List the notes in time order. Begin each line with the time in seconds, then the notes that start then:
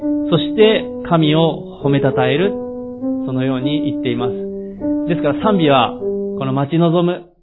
0.00 D4
0.59 B3
1.19 F#3
1.81 G#3
2.11 A3
2.41 B3
3.01 C4
3.61 D4
4.18 G3
4.81 D4
5.41 B3
5.99 G3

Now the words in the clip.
そして神を褒めたたえる。そのように言っています。ですから賛美は、この待ち望む、